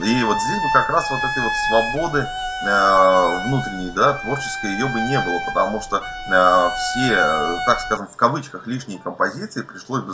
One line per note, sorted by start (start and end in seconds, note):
0.00 0.96 A5
0.96 1.96 G#5
1.96 3.96 F#5
4.00 6.00 G5
6.00 7.97 F#5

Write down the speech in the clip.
И вот здесь бы как раз вот этой вот свободы э, внутренней, да, творческой ее бы не было, потому что э, все, так скажем, в кавычках лишние композиции пришлось бы